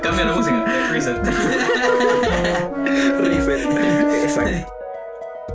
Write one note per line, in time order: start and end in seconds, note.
0.00 0.89 E4
0.89 1.79 F4
1.79 2.24 B3
2.27 2.69 F3
2.69 3.59 C#4
3.62 4.50 D4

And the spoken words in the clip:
Cambia la música. Reset. Reset. Exacto.